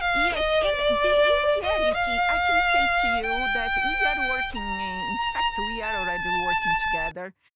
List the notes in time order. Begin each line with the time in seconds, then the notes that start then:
0.00 F5
0.35 D#5
0.63 D5
1.63 D#5
1.94 F5
3.22 G5
4.54 A#5
5.82 A5